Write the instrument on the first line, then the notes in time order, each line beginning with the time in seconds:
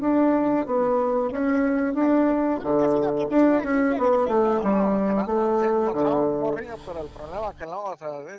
bassoon
0.00 D4
0.65 B3
1.30 C#4
1.94 D4
2.63 D3
3.29 D4
3.63 C#4
3.97 B3
4.27 A3
4.63 G3
5.25 A3
5.93 D3